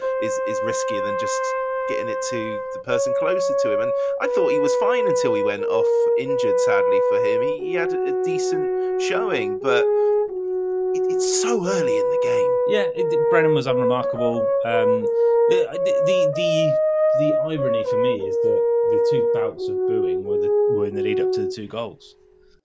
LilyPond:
\new Staff \with { instrumentName = "horn" } { \time 4/4 \tempo 4 = 89 c''1~ | c''16 cis''2 b'4.~ b'16~ | b'16 ais'4 b'2 fis'8.~ | fis'2~ fis'16 gis'4 fis'8.~ |
fis'4~ fis'16 b'2 ais'8.~ | ais'16 b'8 cis''16 dis''16 cis''8 b'8 ais'4 cis''8.~ | cis''16 dis''4.~ dis''16 cis''8 b'8 ais'4~ | ais'4 fis'4 gis'4 fis'4 | }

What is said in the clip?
is is riskier than just getting it to the person closer to him. And I thought he was fine until he went off injured. Sadly for him, he, he had a decent showing, but it, it's so early in the game. Yeah, it, Brennan was unremarkable. Um, uh, the, the the irony for me is that the two bouts of booing were the were in the lead up to the two goals.